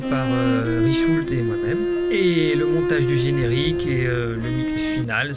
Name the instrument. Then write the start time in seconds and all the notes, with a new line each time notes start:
viola
0.01 C4
0.64 E4
1.25 F4
4.42 D#4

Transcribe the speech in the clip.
par euh, et moi-même. Et le montage du générique et euh, le mix final,